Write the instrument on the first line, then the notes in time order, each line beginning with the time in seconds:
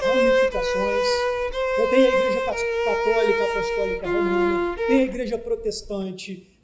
violin
0.00 C5
0.50 B4
1.52 C5
2.51 A#4
4.04 F4
4.77 A#4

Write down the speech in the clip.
ramificações. Né, tem a igreja católica apostólica romana, tem a igreja protestante,